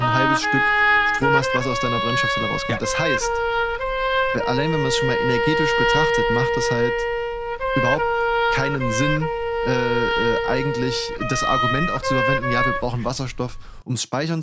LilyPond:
\new Staff \with { instrumentName = "oboe" } { \time 4/4 \tempo 4 = 150 dis'4 gis'2 ais'8 c''8 | cis''2. c''4 | ais'4. c''4. ais'4~ | ais'1~ |
ais'2. c''4 | ais'2 c''4 ais'4~ | ais'1 | dis''2 c''4 cis''4 | }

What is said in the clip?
ein halbes Stück Strom hast, was aus deiner Brennstoffzelle rauskommt. Ja. Das heißt, allein wenn man es schon mal energetisch betrachtet, macht es halt überhaupt keinen Sinn, äh, äh, eigentlich das Argument auch zu verwenden, ja, wir brauchen Wasserstoff, um es speichern